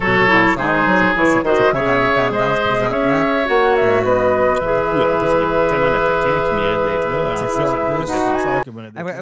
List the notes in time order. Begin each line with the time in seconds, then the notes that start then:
0.00 F#3 F#4 A4 C#5
0.27 E4
0.57 G#3 D#4 G#4 C5
0.86 F#3
1.15 E3 E4 C#5
1.42 D#3 F#4 C5 D#5
1.72 C#3 G#4 C#5 E5
2.29 G#3 C5 D#5
2.89 C#4 C#5 E5
3.44 A#3 F#4 F#5
3.75 E5
4.03 B3 B4 D#5
4.59 E3 G#4 E5
7.47 E4
8.06 D#4 F#4 F#5
8.34 G#5